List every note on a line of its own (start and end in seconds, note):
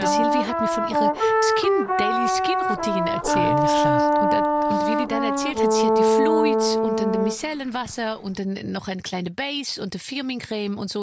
0.00 0.46 D4
0.47 0.91 E4
0.91 1.14 D4
1.19 1.62 A4
1.62 1.85 G4
1.87 2.78 F#4
2.78 3.24 E4
3.26 5.08 D4
5.08 5.53 C#4
5.53 7.38 A3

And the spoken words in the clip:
die Sylvie hat mir von ihrer Skin Daily Skin Routine erzählt. Alles klar. Und, und wie die dann erzählt hat, sie hat die Fluids und dann das Micellenwasser und dann noch eine kleine Base und die Firmencreme und so.